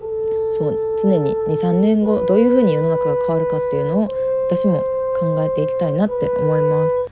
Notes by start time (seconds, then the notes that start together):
0.00 A4
2.01 B4
4.05 C5
6.07 B4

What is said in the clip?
そう常に23年後どういうふうに世の中が変わるかっていうのを 私も考えていきたいなって思います。